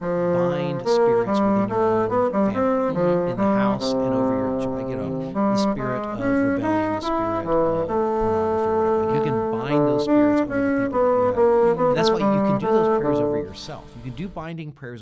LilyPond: \new Staff \with { instrumentName = "bassoon" } { \time 4/4 \tempo 4 = 143 f2 ais4 g4 | a4 b8 g8 c'4 f4 | g4 c2.~ | c8. g4 gis4 cis'4 dis'16~ |
dis'8. e'4 e4 a4~ a16~ | a2. d4 | d'4 cis'4 b4 ais4 | b8 a8 g4 a4 d4 | }